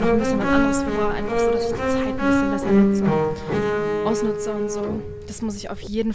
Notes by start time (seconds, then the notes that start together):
0.00 A#3
0.19 C4
0.43 C#4
0.86 G#3
1.28 A#3
1.78 C4
2.18 C#4
2.65 G3
3.06 D#3
3.53 G#3